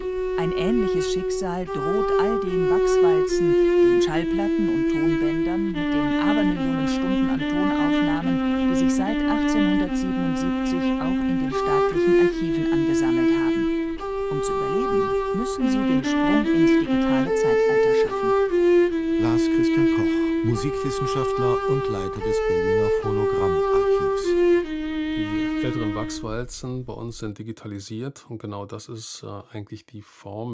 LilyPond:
\new Staff \with { instrumentName = "viola" } { \time 4/4 \tempo 4 = 73 fis'2 g'4 fis'4 | f'4 e'2 d'4 | c'4 d'4 c'4 d'4 | c'2 g'8 f'8 e'4~ |
e'4 g'2 c'8 d'8 | e'8 c'8 a'4 g'8 f'8 e'4~ | e'4 g'2 a'4 | g'4. f'8 dis'2 | }